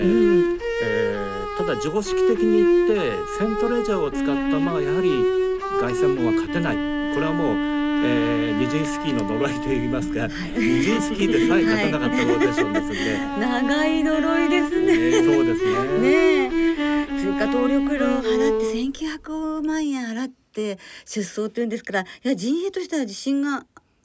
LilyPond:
\new Staff \with { instrumentName = "viola" } { \time 4/4 \tempo 4 = 102 f'4 ais'4 gis'4. fis'8 | f'4 gis'2 cis'4 | fis'4. g'8 fis'8 e'8 d'4~ | d'1~ |
d'2 e'8 d'8 e'4 | d'2 cis'2 | d'4 e'4. fis'16 g'16 fis'4 | e'8 d'8 cis'4. b8 a4 | }